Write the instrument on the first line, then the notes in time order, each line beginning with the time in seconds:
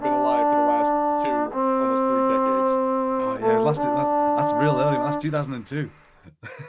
trombone
0.00 D4
1.53 C4
3.39 A3
3.75 D4